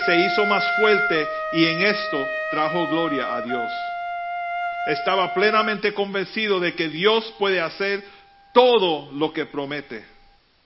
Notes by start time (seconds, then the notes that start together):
0.00 F5
1.15 D#5
3.48 F5
5.77 G5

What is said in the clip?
se hizo más fuerte y en esto trajo gloria a Dios. Estaba plenamente convencido de que Dios puede hacer todo lo que promete.